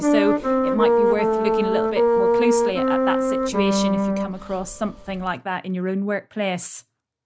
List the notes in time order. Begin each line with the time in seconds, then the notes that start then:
0.00 D4
0.43 C4
0.77 A#3
1.16 A3
1.94 A#3
2.73 C4
3.52 G3